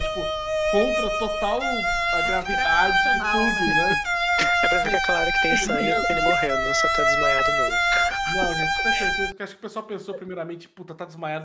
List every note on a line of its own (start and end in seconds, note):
0.00 1.60 D#5
1.60 2.41 F5
2.44 3.24 G5
3.24 4.04 G#5
4.04 4.85 F5
4.85 5.66 G5
5.68 6.48 F5
6.48 7.70 E5
7.70 8.10 F5
8.10 9.32 G5